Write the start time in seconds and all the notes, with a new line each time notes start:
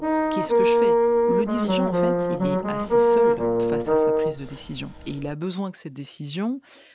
0.00 D#4
0.48 A#3
1.46 G#3
1.66 F#3
1.90 F3
2.38 F#3
2.62 G#3
2.89 A#3
3.36 A#2
3.85 D#3